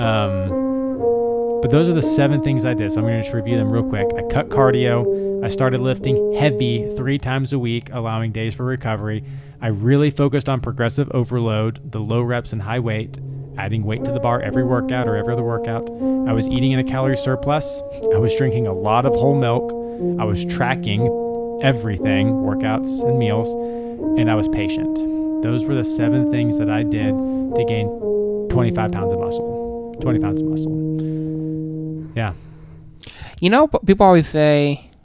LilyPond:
\new Staff \with { instrumentName = "tuba" } { \time 4/4 \tempo 4 = 60 cis'8 c'8 ais4 dis'4 cis'8 c'8 | ais8 gis8 g4 gis4 cis4~ | cis1~ | cis2 cis'8 c'8 ais4 |
c'4 cis'4 a4 ais4 | f4 ais4 c'4 ais4 | dis'2 d'4 c'8 ais8 | gis8 f8 ais4 dis2 | }